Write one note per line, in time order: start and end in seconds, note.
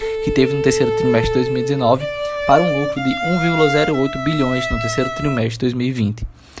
0.00 1.96 A4
1.99 2.96 D5
2.96 3.93 F5
3.93 5.40 E5